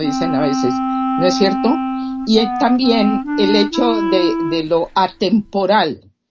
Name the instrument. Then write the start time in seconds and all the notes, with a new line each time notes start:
clarinet
0.00 C4
2.31 B3
2.79 C4
3.23 D4
3.70 E4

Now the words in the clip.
dicen a veces, ¿no es cierto? Y también el hecho de, lo atemporal